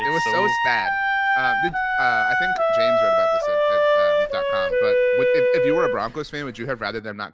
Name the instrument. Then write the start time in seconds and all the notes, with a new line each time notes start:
clarinet
0.00 A#5
0.84 G5
1.72 F#5
2.57 E5
3.41 D5
4.29 C#5
4.70 B4